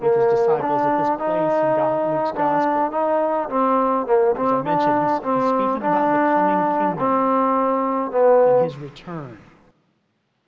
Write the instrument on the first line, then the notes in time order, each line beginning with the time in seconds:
trombone
0.00 A#3
0.61 D4
1.19 D#4
2.34 D4
2.91 D#4
3.49 C4
4.06 A#3
4.36 C4
4.64 D4
5.22 C4
5.81 D4
6.98 C4
8.11 B3